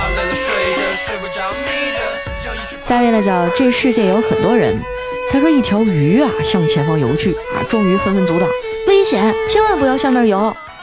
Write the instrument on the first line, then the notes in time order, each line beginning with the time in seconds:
violin
0.01 C5
0.95 C#5
2.88 B4
3.81 A4
4.80 B4
5.78 A4
7.44 B4
7.68 C#5
8.14 B4
8.61 A4